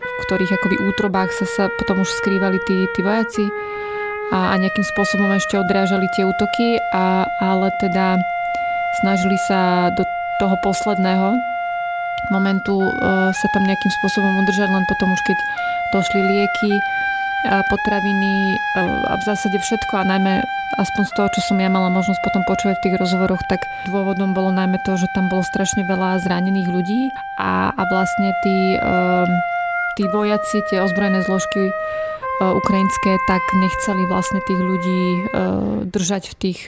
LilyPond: \new Staff \with { instrumentName = "trumpet" } { \time 4/4 \tempo 4 = 54 b'4 ais'2 gis'4 | dis''4 f''2.~ | f''2.~ f''8 fis''8 | gis''2 f''4 g''4 |
gis''4 g''2 f''4~ | f''4 g''2.~ | g''4 f''2 dis''4~ | dis''4 c''2. | }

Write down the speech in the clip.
v ktorých akoby útrobách sa, sa potom už skrývali tí, tí vojaci a, a nejakým spôsobom ešte odrážali tie útoky, a, ale teda snažili sa do toho posledného momentu e, sa tam nejakým spôsobom udržať, len potom už keď došli lieky, e, potraviny e, a v zásade všetko a najmä aspoň z toho, čo som ja mala možnosť potom počúvať v tých rozhovoroch, tak dôvodom bolo najmä to, že tam bolo strašne veľa zranených ľudí a, a vlastne tí, tí vojaci, tie ozbrojené zložky ukrajinské, tak nechceli vlastne tých ľudí držať v tých,